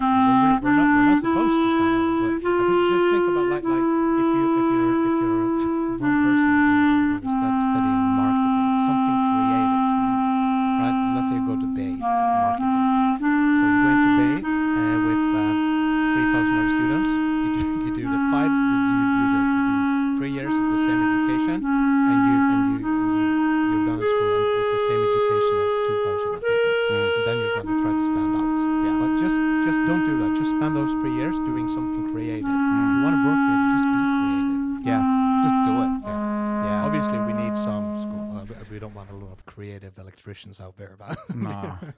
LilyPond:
\new Staff \with { instrumentName = "clarinet" } { \time 4/4 \tempo 4 = 50 c'8 d'8 e'4 f'4 e'4~ | e'4 d'4 c'2~ | c'2 ais8 c'8 d'4 | dis'2. cis'4~ |
cis'4 dis'4 cis'4 dis'4 | gis'2 ais'4 dis'4~ | dis'2. cis'4~ | cis'4 c'4 gis2 | }